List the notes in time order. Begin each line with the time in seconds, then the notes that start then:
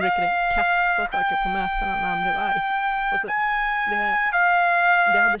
0.00 F5
1.12 G5
3.26 G#5
4.32 F5